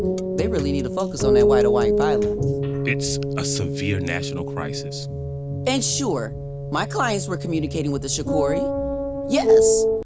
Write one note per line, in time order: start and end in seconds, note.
0.00 1.18 F#3
1.20 2.37 G#3
2.39 8.26 C#3
8.26 9.43 C#4
9.43 10.02 A3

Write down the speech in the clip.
They really need to focus on that white on white violence. It's a severe national crisis. And sure, my clients were communicating with the Shakuri. Yes,